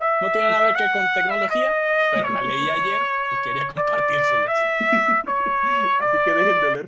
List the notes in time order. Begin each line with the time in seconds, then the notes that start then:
0.00 E5
0.75 F#5
1.30 E5
1.50 D#5
2.23 C#5
3.76 D5
4.47 E5
5.26 C#5
6.00 D5